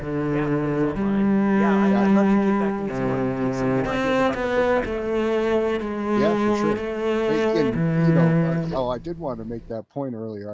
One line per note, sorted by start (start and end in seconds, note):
0.00 0.95 D3
0.95 2.88 G3
2.88 3.84 C3
3.84 4.33 C4
4.34 4.82 B3
4.85 5.79 A3
5.79 6.76 G#3
6.76 7.73 A3
7.74 8.71 E3